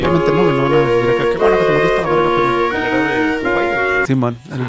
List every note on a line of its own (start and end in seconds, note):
0.01 0.68 C#4
0.01 1.35 F4
0.01 0.69 G#4
0.01 1.37 C#5
0.68 1.36 A#3
0.68 1.38 A#4
1.35 2.04 A3
1.35 2.03 F#4
1.35 2.04 C5
1.35 2.04 D#5
2.04 2.72 A#3
2.04 2.71 F4
2.04 4.05 A#4
2.04 2.70 C#5
2.70 3.39 D#4
2.70 3.41 D#4
2.70 3.38 F#5
3.41 4.05 C#4
3.41 3.74 F4
3.41 4.05 F5
3.74 4.05 F#4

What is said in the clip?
obviamente no, güey. No van a decir acá, qué bueno que te moriste a la verga, pendejo. ¿Él era de Foo Fighters? o? Simón,